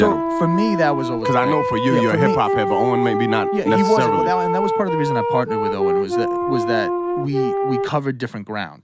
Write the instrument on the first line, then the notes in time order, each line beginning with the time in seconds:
saxophone
0.00 E4
1.21 B4
2.13 A4
2.42 G4
3.63 A4
4.83 A#4
5.46 A4
5.75 G4
6.05 F4
7.29 G4